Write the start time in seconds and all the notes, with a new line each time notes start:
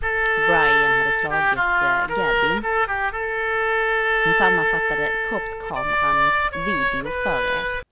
0.02 A4
1.29 G4
1.55 F4
2.08 A#4
2.62 A4
2.87 G4
3.12 A4
5.75 D5
6.51 C#5
7.04 B4